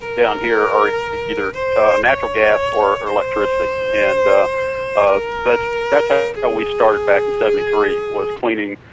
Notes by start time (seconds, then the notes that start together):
0.00 A#4
1.53 C5
2.05 C#5
3.06 C5
5.06 A#4
6.34 G#4